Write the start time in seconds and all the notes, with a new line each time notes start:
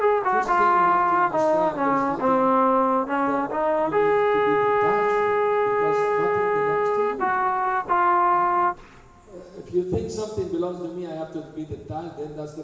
0.00 G#4
0.24 F#4
0.47 F4
1.31 D#4
1.75 C#4
2.20 C4
3.06 C#4
3.50 D#4
3.91 G#4
7.20 F#4
7.89 F4